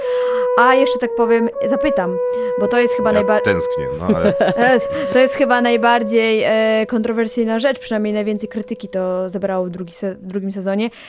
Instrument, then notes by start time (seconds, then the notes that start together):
horn
0.00 B4
1.02 A#4
1.52 C#5
2.01 B4
4.04 C#5
6.29 B4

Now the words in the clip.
A jeszcze tak powiem, zapytam, bo to jest chyba Ja najbardziej... tęsknię, no ale To jest chyba najbardziej e, kontrowersyjna rzecz, przynajmniej najwięcej krytyki to zebrało w, drugi se, w drugim sezonie.